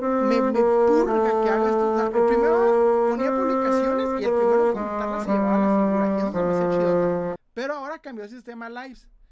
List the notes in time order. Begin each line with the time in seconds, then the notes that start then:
0.00 C4
0.53 A#3
1.06 A3
2.12 A#3
3.16 C4
4.22 A#3
4.74 G#3
5.26 G3
6.32 F3